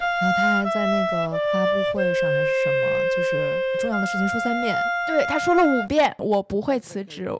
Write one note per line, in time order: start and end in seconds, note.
0.00 0.63 F5
0.63 1.28 E5
1.31 1.96 D5
1.96 3.91 C5
3.91 5.86 F5